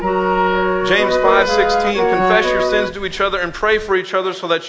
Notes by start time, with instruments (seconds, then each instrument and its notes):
0.00 bassoon F#3, clarinet F#4, oboe A#4, flute A#5
0.53 flute C#5
0.96 bassoon B3, oboe B4, flute D#5
1.21 bassoon A#3
1.45 bassoon G#3, clarinet G#4, flute F5
1.93 bassoon A#3, clarinet F#4, oboe C#5, flute F#5
2.17 bassoon F#3
2.41 bassoon B3, flute D#5
2.67 oboe B4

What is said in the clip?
James 5:16 confess your sins to each other and pray for each other so that